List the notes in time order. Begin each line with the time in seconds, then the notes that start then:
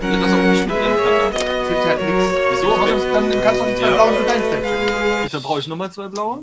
0.00 F#3 C#4 A#4 F#5
0.66 G#3 G#4 B4 E5
0.97 A#3 C#5
1.31 B3 F#4 D#5
1.67 B4
1.96 F#3 A#4 C#5
2.30 A#3 C#5
2.65 B3 D#5
2.96 B4
3.30 B2
3.97 A3
4.62 G#3 G#4 F5